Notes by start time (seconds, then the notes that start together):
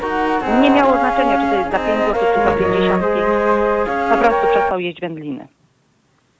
0.00 D#4 F#4 A#4 F#5
0.40 C4 D#4 G#4
0.83 C#4 F5
1.69 C4 D#4 D#5
2.12 A#3 A#4 C#5 F5
2.35 G#3
2.58 F#3 D#5
3.00 G#3 G#4 C5
3.85 C#4 C#5 F5
4.28 A#3 A#4 G5